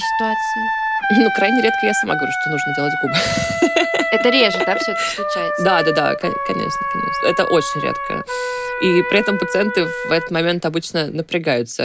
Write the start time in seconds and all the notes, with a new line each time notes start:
0.00 A5
1.01 G5
2.07 F#5
3.07 E5
5.17 D5
6.22 C#5
8.27 B4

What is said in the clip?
ситуации? Ну, крайне редко я сама говорю, что нужно делать губы. Это реже, да, все это случается? Да, да, да, конечно, конечно. Это очень редко. И при этом пациенты в этот момент обычно напрягаются.